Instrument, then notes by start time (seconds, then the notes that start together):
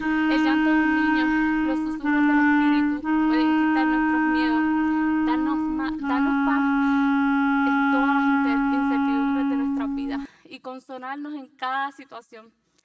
clarinet
0.00 D#4
2.01 D4
3.00 D#4
5.99 C#4